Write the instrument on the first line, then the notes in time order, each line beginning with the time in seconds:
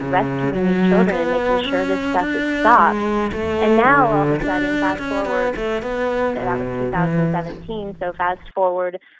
cello
0.00 C#3
0.54 F#3
1.09 B3
1.64 C#4
2.19 D4
2.75 G#3
3.32 A3
3.85 D3
4.42 D4
4.98 C#4
5.25 B3
5.56 A3
5.82 B3
6.37 B2
6.93 E3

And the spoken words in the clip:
rescuing these children and making sure this stuff is stopped. And now all of a sudden, fast forward, that was 2017. So fast forward